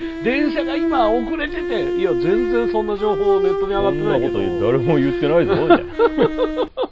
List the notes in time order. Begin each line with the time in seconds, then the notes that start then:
0.00 E4
1.47 F4
2.96 G4
3.71 F4
5.92 D#4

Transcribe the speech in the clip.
電車が今遅れてていや全然そんな情報ネットに上がそんってなけどないこと誰も言ってないぞ、みたいな。